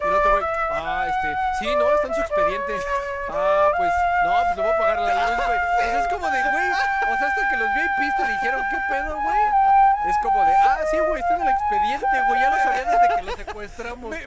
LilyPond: \new Staff \with { instrumentName = "flute" } { \time 4/4 \tempo 4 = 145 d''4 e''4 fis''2 | d''4 e''8 d''8 cis''2 | d''4 f''2 e''4 | f''2. g''4~ |
g''1~ | g''2 gis''4 g''4 | gis''8. g''4~ g''16 dis''4 f''8 g''8 | gis''4 g''2 f''4 | }